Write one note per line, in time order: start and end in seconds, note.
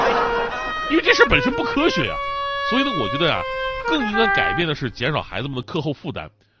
0.00 0.50 A#4
0.50 1.01 D#5
1.04 1.30 C#5
1.30 1.51 B4
1.51 1.76 A#4
1.79 2.04 C5
2.05 3.32 C#5
3.32 3.84 C5
3.84 3.97 A#4
3.99 4.11 G#4
4.12 4.63 G4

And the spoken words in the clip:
因为这事本身不科学呀。所以呢，我觉得啊，更应该改变的是减少孩子们的课后负担，